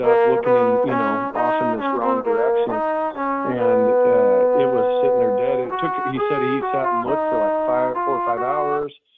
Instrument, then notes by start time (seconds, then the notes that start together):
trombone
0.02 A#3
0.43 B3
0.89 C#4
1.35 D#4
1.78 C#4
2.01 C4
2.23 A#3
2.70 D#4
3.14 C#4
3.56 B3
5.70 F#4
6.17 G#4
6.61 F#4
6.83 F4
7.07 D#4
7.94 F4
8.36 F#4